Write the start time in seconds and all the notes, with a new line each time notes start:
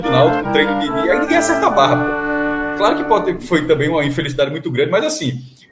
0.00 A#3 D4 D5 F5
0.23 A3 C5
0.42 G3 E4 A#4 G5
0.64 D4 F5
0.84 A3 C#4 E4 E5
1.07 D4 F4 D5
1.25 A2 G4 E5
1.48 C#4
1.68 D3 D4 F#4 D5